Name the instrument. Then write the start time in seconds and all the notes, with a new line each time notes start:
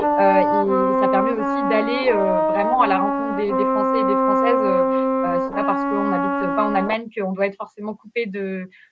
trombone
0.00 D4
0.66 C4
1.35 C#4
2.09 D#4
2.77 C#4
3.47 C4
5.51 C#4